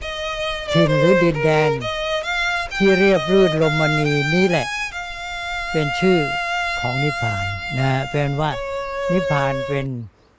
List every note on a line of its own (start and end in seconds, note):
0.01 0.68 D#5
0.68 0.86 D5
0.86 1.31 C5
1.34 1.78 A#4
1.81 2.23 D#5
2.23 2.68 F5
2.70 3.14 G5
3.14 3.58 D#5
3.61 4.04 F5
4.04 4.49 G5
4.49 4.91 G#5
4.91 8.49 F5
8.50 9.84 C#5